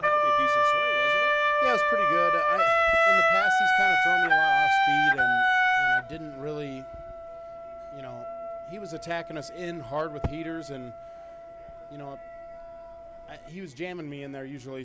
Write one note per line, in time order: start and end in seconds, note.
0.02 2.57 D5
2.57 3.41 E5
3.41 4.27 F#5
4.29 5.15 G5
5.16 6.01 F#5
6.01 13.51 E5